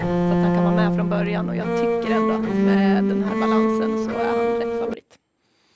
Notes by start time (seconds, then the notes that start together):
0.00 F3
1.63 A#3
2.04 A3
2.46 G3
3.28 A3
4.11 A#3